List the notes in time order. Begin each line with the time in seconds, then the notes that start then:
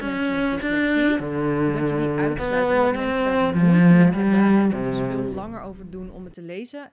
0.00 C#4
0.61 D4
1.19 D3
2.38 B3
2.95 C4
3.54 F3
4.13 G3
4.72 C3